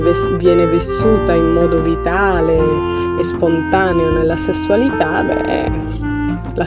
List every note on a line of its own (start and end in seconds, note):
0.00 0.40 G4
0.43 0.85 A4
0.85 2.55 G4
2.55 3.40 F4
3.41 3.83 D#4
3.83 4.26 F4
4.26 5.96 D#4
5.98 6.37 D4